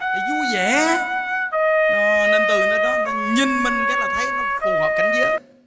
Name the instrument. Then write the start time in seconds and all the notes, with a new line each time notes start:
trumpet
0.00 F#5
1.51 D#5
3.05 C#5
4.61 D#5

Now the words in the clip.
Là vui vẻ đó, nên từ nơi đó ta nhìn mình cái là thấy nó phù hợp cảnh giới.